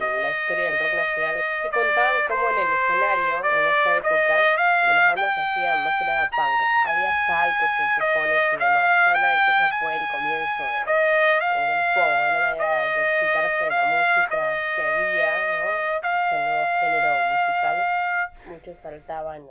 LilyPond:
\new Staff \with { instrumentName = "trumpet" } { \time 4/4 \tempo 4 = 105 dis''2. d''4 | c''2 d''4 dis''4 | f''4 g''2 ais''4 | gis''2 dis''4 f''4 |
g''4 gis''2 dis''4 | f''2 dis''2 | f''4 dis''2. | f''1 | }